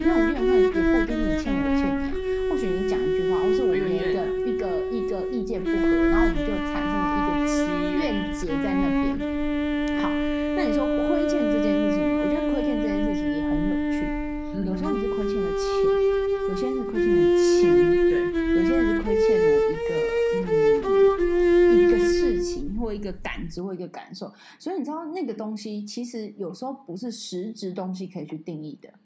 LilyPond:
\new Staff \with { instrumentName = "viola" } { \time 4/4 \tempo 4 = 85 e'8 fis'8 e'8 dis'8 cis'4 fis'4~ | fis'1 | e'4 d'2. | cis'4 d'2.~ |
d'1~ | d'4 g'2. | f'2 e'4 a'4 | ais'4 a'8 g'8 f'2 | }